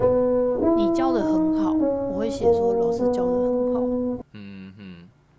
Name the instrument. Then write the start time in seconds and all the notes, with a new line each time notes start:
tuba
0.00 B3
0.62 E4
1.20 D#4
1.79 C#4
2.42 A#3
2.98 B3